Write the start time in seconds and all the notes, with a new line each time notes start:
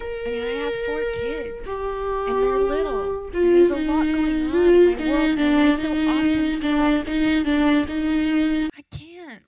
0.00 A#4
1.65 G4
3.33 F4
3.72 D#4
4.52 F4
4.99 D#4
5.37 D4
5.78 D#4
6.62 D4
7.06 D#4
7.44 D4
7.88 D#4